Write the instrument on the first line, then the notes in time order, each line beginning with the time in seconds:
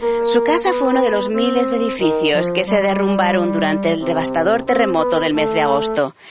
bassoon
0.00 A#3
0.63 B3
1.33 C4
1.98 D#3
2.33 F3
2.66 G3
3.99 C3
4.66 C4
4.95 B3
5.34 A3